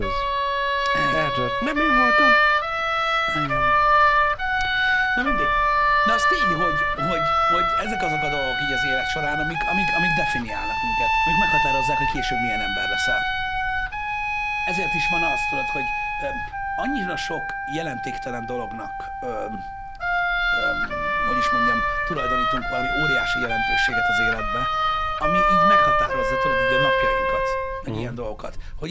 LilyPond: \new Staff \with { instrumentName = "oboe" } { \time 4/4 \tempo 4 = 69 cis''2 d''4 e''4 | d''4 fis''4 d''2 | e''4 fis''2 gis''4 | a''2 fis''2 |
gis''2. g''4~ | g''2. f''4 | d''4. dis''8 f''4 g''8 f''8 | dis''4 d''4 c''2 | }